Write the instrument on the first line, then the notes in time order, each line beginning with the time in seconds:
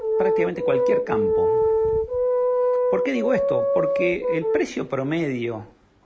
horn
0.00 A4
0.55 B4
1.06 A4
2.08 B4
3.12 C#5
4.20 B4
4.41 A4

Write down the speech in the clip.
prácticamente cualquier campo. ¿Por qué digo esto? Porque el precio promedio